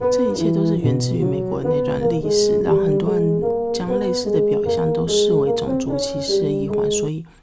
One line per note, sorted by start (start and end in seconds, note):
0.00 0.37 B3
0.37 0.78 E3
0.82 1.20 B2
1.20 1.61 F#3
1.64 2.01 B3
2.01 2.21 A#3
2.23 2.64 G#3
2.66 3.04 G3
3.04 3.41 G#3
3.41 3.82 A#3
3.88 4.24 B3
4.24 4.65 G#3
4.65 5.06 A#3
5.07 5.46 G#3
5.46 5.66 A#3
5.66 5.86 C4
5.89 6.28 C#4
6.28 6.68 G3
6.68 7.08 G#3